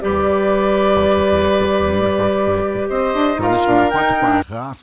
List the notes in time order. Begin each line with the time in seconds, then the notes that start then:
0.00 G3 G4 B4 D5
2.88 C4 C5 D#5
3.13 D4
3.36 D#4 F4 A#4 F5
3.66 D4
3.90 D#4 G5
4.19 D4